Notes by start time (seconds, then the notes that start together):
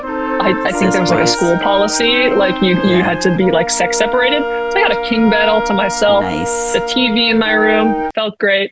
0.00 C4 D#4 C5
0.07 A4
0.68 D4 F4 A#4 F5
1.36 D#4 G5
2.04 C4 C5
2.71 F3 G#5
3.39 A#3 D4 A#4 F5
7.43 D#3 D#4 G5